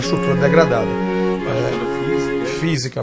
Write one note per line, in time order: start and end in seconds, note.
0.00 0.72 F3
0.00 2.75 C#4
0.00 1.03 G#4
0.00 0.35 C#5
0.35 0.70 B4
0.72 1.41 F#3
0.72 1.39 A#4
1.07 1.38 F#4
1.38 2.75 C#3
1.38 2.75 F4
1.38 2.75 G#4